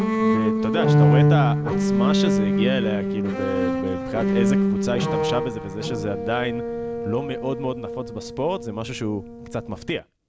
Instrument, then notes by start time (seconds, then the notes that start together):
double bass
0.00 A3
0.83 D3
1.69 G3
3.31 C4
4.17 G3
5.01 D#3
5.84 A#3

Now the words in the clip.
ואתה יודע, כשאתה רואה את העוצמה שזה הגיע אליה, כאילו, מבחינת איזה קבוצה השתמשה בזה, וזה שזה עדיין לא מאוד מאוד נפוץ בספורט, זה משהו שהוא קצת מפתיע.